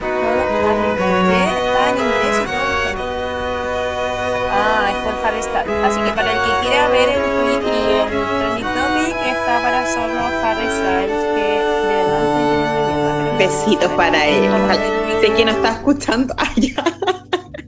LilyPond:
<<
  \new Staff \with { instrumentName = "violin" } { \time 4/4 \tempo 4 = 122 b'2 cis''4 dis''4 | e''4 fis''4 dis''2~ | dis''2.~ dis''8 e''8~ | e''8 fis''4 dis''4 cis''4 dis''8~ |
dis''8 e''4 fis''4 gis''4.~ | gis''8 g''2 fis''4.~ | fis''1~ | fis''4 e''2. | }
  \new Staff \with { instrumentName = "violin" } { \time 4/4 fis'4 gis'8 b'4 ais'8 b'4~ | b'4 cis''4 b'2~ | b'1~ | b'8 cis''4 b'4 gis'4.~ |
gis'4. b'2~ b'8~ | b'4. a'2~ a'8~ | a'1 | fis'4 b'4 a'4. g'8 | }
  \new Staff \with { instrumentName = "trombone" } { \time 4/4 dis'2 fis'2 | gis'4 fis'2.~ | fis'2.~ fis'8 gis'8~ | gis'8 fis'2 e'4 dis'8~ |
dis'8 cis'4 fis'4 e'4.~ | e'2~ e'8 d'4.~ | d'1~ | d'2. cis'4 | }
  \new Staff \with { instrumentName = "cello" } { \time 4/4 b8 ais8 gis4 fis4 b4 | ais8 gis8 ais4 b2~ | b2~ b8 ais4 gis8~ | gis8 ais4 b4 cis'4 c'8~ |
c'8 cis'4 dis'4 e'4.~ | e'4. cis'4 d'4.~ | d'8 d2.~ d8~ | d4 g4 a2 | }
>>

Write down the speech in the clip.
solo Harry. ¿Por qué está en inglés y todo en español? Ah, es por Harry Styles. Así que para el que quiera ver el tweet y el trending topic, está para solo Harry Styles, que de verdad no estoy entendiendo de mierda. Pero no Besitos para él. Sé que no está escuchando. Ya.